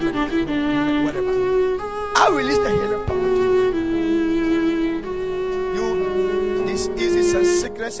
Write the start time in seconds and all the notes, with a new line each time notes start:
0.00 E4
0.13 D4
0.30 E4
0.47 D4
1.13 F#4
1.78 G#4
3.08 F#4
3.72 E4
5.03 F#4
6.97 F4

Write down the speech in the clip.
medic, no whatever. I release the healing power to you right now. You this diseases and sickness